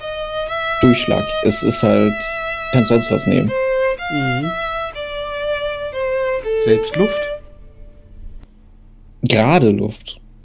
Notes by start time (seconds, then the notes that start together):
0.00 D#5
0.48 E5
0.97 D#5
1.48 E5
3.47 C5
3.98 F5
4.42 E5
4.94 D5
5.92 C5
6.43 A4
6.91 D5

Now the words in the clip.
Durchschlag. Es ist halt, kannst sonst was nehmen. Mhm. Selbstluft? Gerade Luft.